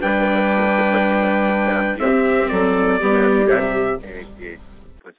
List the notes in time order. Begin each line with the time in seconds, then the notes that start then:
0.00 G3 D4 B4 G5
1.97 C4 G4 E5
2.48 F#3 A4 D5
3.00 G3 B3 G4
3.46 C3 G3 E5